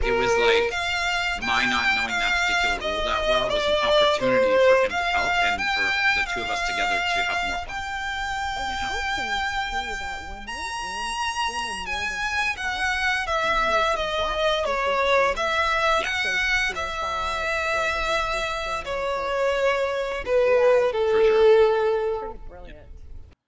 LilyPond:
\new Staff \with { instrumentName = "violin" } { \time 4/4 \tempo 4 = 86 ais'4 f''4 g''4 f''4 | dis''4 d''4 c''4 f''4 | g''4 f''2 g''4~ | g''2. ais''4~ |
ais''4 gis''4 fis''4 e''4 | dis''4 cis''4 e''4 fis''4 | e''2. cis''4~ | cis''4 b'4 a'2 | }